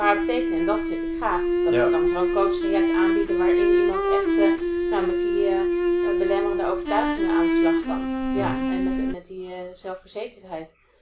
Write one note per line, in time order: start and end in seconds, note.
0.01 1.31 E4
1.31 2.61 F4
2.61 3.26 E4
3.28 3.92 F4
3.92 4.25 G4
4.25 4.57 E4
4.58 6.85 F4
6.85 7.17 D4
7.17 7.83 E4
7.83 9.14 C4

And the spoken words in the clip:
haar betekenen. En dat vind ik gaaf. Dat Ja. ze dan zo'n coachtraject aanbieden waarin iemand echt eh, nou, met die eh, belemmerende overtuigingen aan de slag kan. Ja, Mhm. en met, met die zelfverzekerdheid.